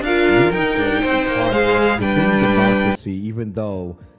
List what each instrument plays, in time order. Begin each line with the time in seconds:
0.00 cello D4, viola F4, violin A#4 F5
0.51 cello D#4, viola D#4, violin G5
0.78 cello D4
1.00 cello C4, violin C5
1.26 cello A#3
1.49 cello G#3, viola G#4, violin F5
1.98 cello G3, viola D4, violin B4 G5